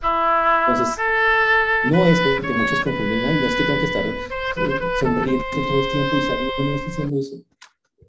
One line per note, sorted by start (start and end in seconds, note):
0.02 0.97 E4
0.97 1.92 A4
1.92 2.40 B4
2.43 2.85 C#5
2.85 4.29 B4
4.30 4.54 C5
4.56 4.68 B4
4.68 4.80 C5
4.80 5.04 B4
5.04 5.26 A4
5.26 7.06 C5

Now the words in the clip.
Entonces, no es porque muchos confunden, ay, no es que tengo que estar eh, sonriendo todo el tiempo y no, no estoy diciendo eso.